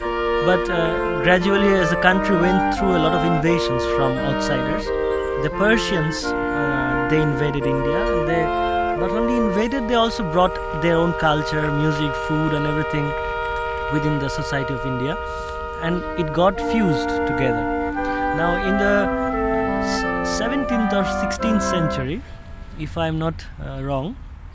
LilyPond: <<
  \new Staff \with { instrumentName = "flute" } { \time 4/4 \tempo 4 = 87 d''4 c''4 d''4 dis''8 g''8 | f''4 d''4 dis''4 c''4~ | c''4 ais'2 d''4 | f''4 d''4 dis''2~ |
dis''1~ | dis''1 | f''2 g''4 e''4~ | e''4 d''2 c''4 | }
  \new Staff \with { instrumentName = "oboe" } { \time 4/4 ais'4 f'4 a'4 ais'4 | c''4 ais'2. | a'4 f'2 ais'4 | c''4 ais'2.~ |
ais'1~ | ais'1~ | ais'2 g'2 | a'2 g'8 f'8 e'4 | }
  \new Staff \with { instrumentName = "clarinet" } { \time 4/4 f'2. dis'8 d'8 | c'4 f'4 dis'4 g'4 | f'8 dis'8 d'2 f'4~ | f'2 g'2~ |
g'1~ | g'1 | d'2. c'4~ | c'2 b4 g4 | }
  \new Staff \with { instrumentName = "bassoon" } { \time 4/4 ais4 a4 g8 f8 g4 | a4 ais4 g4 dis4 | f4 ais,2 ais4 | a4 ais4 dis2~ |
dis1~ | dis2. dis'4 | ais2 b4 c'8 b8 | a8 g8 f4 g4 c4 | }
>>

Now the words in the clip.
But uh, gradually as the country went through a lot of invasions from outsiders the persians uh, they invaded india and they not only invaded they also brought their own culture music food and everything within the society of india and it got fused together. Now in the uh, 17th or 16th century if i'm not uh, wrong